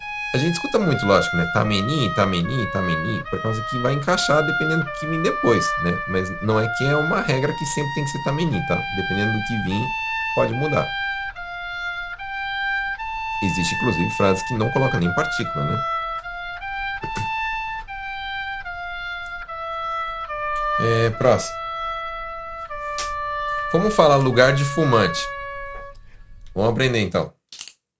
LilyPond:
\new Staff \with { instrumentName = "oboe" } { \time 4/4 \tempo 4 = 74 gis''4 f''4 dis''4 cis''4 | dis''4 f''4 d''2 | f''4 ais''4. g''4. | a''4 g''4 f''4 g''4 |
a''2 g''8 f''8 e''4 | f''8 g''8 a''4 g''4 f''4 | e''4 d''4 e''2 | d''2 cis''2 | }